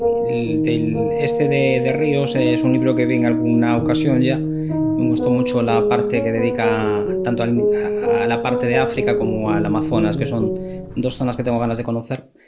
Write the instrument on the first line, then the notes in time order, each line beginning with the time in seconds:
tuba
0.00 A#3
0.45 D#3
0.94 A#3
2.34 D#4
3.77 D#3
4.69 D#4
5.19 B3
5.66 G#3
6.12 C#4
6.36 B3
6.59 A#3
6.81 G#3
7.06 F#3
7.55 G#3
8.02 A#3
8.48 B3
8.71 A#3
8.96 G#3
9.20 F#3
9.45 E3
9.66 D#3
9.91 E3
10.13 C#3
10.39 F#3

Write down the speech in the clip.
del, este de, Ríos es un libro que vi en alguna ocasión ya Me gustó mucho la parte que dedica tanto a la parte de África como al Amazonas, que son dos zonas que tengo ganas de conocer.